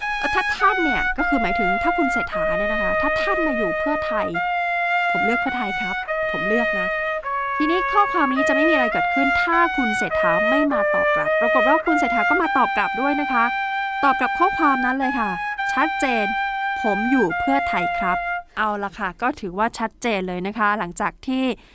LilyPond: \new Staff \with { instrumentName = "trumpet" } { \time 4/4 \tempo 4 = 104 gis''4 fis''4 f''2 | dis''2.~ dis''8 f''8~ | f''4. fis''4 dis''4.~ | dis''8 cis''2 dis''4 f''8~ |
f''8 fis''4 dis''4 d''4 dis''8~ | dis''8 f''4 g''2~ g''8~ | g''2 gis''4 g''4~ | g''2 f''2 | }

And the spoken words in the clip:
ถ้าท่านเนี่ยก็คือหมายถึงถ้าคุณเศรษฐาเนี่ยนะคะ ถ้าท่านมาอยู่เพื่อไทยผมเลือกเพื่อไทยครับผมเลือกนะทีนี้ข้อความนี้จะไม่มีอะไรเกิดขึ้น ถ้าคุณเศรษฐาไม่มาตอบกลับ ปรากฏว่าคุณเศรษฐาก็มาตอบกลับด้วยนะคะตอบกลับข้อความนั้นเลยค่ะชัดเจนผมอยู่เพื่อไทยครับเอาละค่ะ ก็ถือว่าชัดเจนเลยนะคะ หลังจากที่